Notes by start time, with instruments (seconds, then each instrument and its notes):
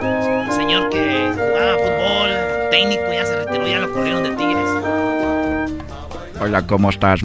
0.00 tuba C4, trombone D#4, horn C5, trumpet G#5
0.47 tuba D4, trombone F4, horn A#4
0.90 tuba D#4, trombone G4, trumpet G5
1.11 trombone G#4, horn C5
1.35 tuba A#3, trombone A#4, horn D5, trumpet F5
3.46 tuba B3, trombone G4, trumpet G5
3.94 tuba C4, horn C5, trumpet D#5
4.36 tuba D4, trombone F4, horn A#4, trumpet F5
4.82 trombone D#4, tuba D#4, trumpet G5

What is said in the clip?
Un señor que jugaba fútbol, técnico, ya se retiró, ya lo corrieron de Tigres. Hola, ¿cómo estás?